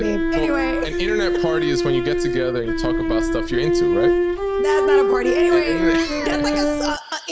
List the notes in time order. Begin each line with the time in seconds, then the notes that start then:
0.00 E4
0.90 F4
2.65 E4
3.50 F4
4.36 G4
5.23 F4
5.65 E4
6.08 D4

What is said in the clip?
babe. Well, Anyway, an internet party is when you get together and you talk about stuff you're into, right? That's not a party. Anyway, internet- that's like a